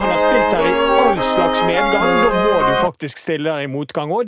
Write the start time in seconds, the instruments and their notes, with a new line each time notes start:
0.00 bassoon G#3, trombone D#4, flute G#4, violin C5
0.55 bassoon A#3, trombone C#4, violin C#5
0.86 flute G4
1.15 bassoon C4, trombone D#4, flute G#4, violin D#5
1.72 bassoon C#4, trombone C#4, violin F5
1.99 bassoon F3, trombone G#4, flute C#5
2.29 bassoon G#3, flute C5, violin D#5
2.58 trombone F#4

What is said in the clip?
Han har stilt der i all slags medgang. Da må du faktisk stille der i motgang òg.